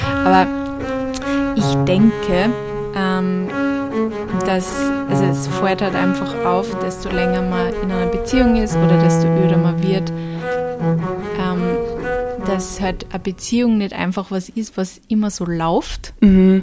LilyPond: \new Staff \with { instrumentName = "double bass" } { \time 4/4 \tempo 4 = 150 cis'2 c'4 cis'4 | cis4 gis2.~ | gis8. cis'4 a8 gis8 fis4 cis'16~ | cis'8. cis4 fis4 cis'4 ais16~ |
ais8. fis4 b4 ais8 gis8 ais16~ | ais8. b4 e2~ e16~ | e2 b4 e8 fis8 | gis4 ais4 b4 fis4 | }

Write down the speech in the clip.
Aber ich denke, ähm, dass, also es fällt halt einfach auf, desto länger man in einer Beziehung ist oder desto öder man wird, ähm, dass halt eine Beziehung nicht einfach was ist, was immer so läuft mhm.